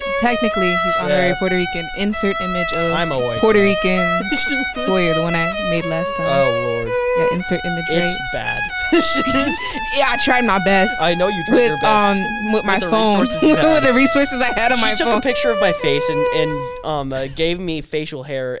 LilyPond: \new Staff \with { instrumentName = "violin" } { \time 4/4 \tempo 4 = 114 cis''8 dis''8 e''4 fis''2 | e''2 dis''4. e''8 | fis''4 dis''4 e''8 dis''8 cis''4~ | cis''4 b'4 fis''2 |
gis''8 fis''8 e''4 a''16 b''16 a''8 gis''4 | fis''4 gis''2.~ | gis''4 dis''4 e''4 fis''4~ | fis''4 d''4 b'2 | }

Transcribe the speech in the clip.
technically he's honorary Yeah. Puerto Rican. Insert image of I'm a white Puerto guy. Rican Sawyer, the one I made last time. oh Lord, yeah, insert image it's right. bad. Yeah, I tried my best I know you tried your best. um with my With the phone resources you with the resources I had on she my took a picture of my face and and um uh, gave me facial hair